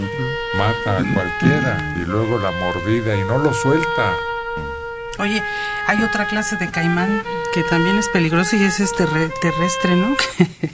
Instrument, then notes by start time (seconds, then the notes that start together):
oboe
0.00 A#4
1.02 G#4
2.08 C5
3.11 A#4
5.17 G#4
6.71 G4
6.97 A4
7.24 A#4
8.29 G#4
8.80 A#4
9.28 C5